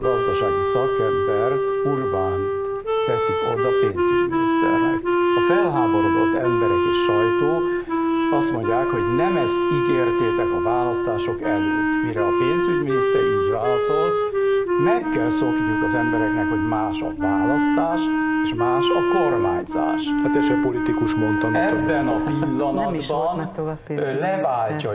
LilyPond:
\new Staff \with { instrumentName = "clarinet" } { \time 4/4 \tempo 4 = 84 g'1 | a'4 g'8 f'8 e'4 f'4 | e'4 f'2 e'4 | f'1 |
dis'4 f'4 g'4 gis'4 | g'8 f'8 dis'2. | d'4 dis'4 f'4. dis'8 | d'4 dis'2. | }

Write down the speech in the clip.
gazdasági szakembert, Urbánt teszik oda pénzügyminiszternek. A felháborodott emberek és sajtó azt mondják, hogy nem ezt ígértétek a választások előtt, mire a pénzügyminiszter így válaszol, meg kell szokniuk az embereknek, hogy más a választás, és más a kormányzás. Hát ez se politikus mondta. Ebben a pillanatban leváltja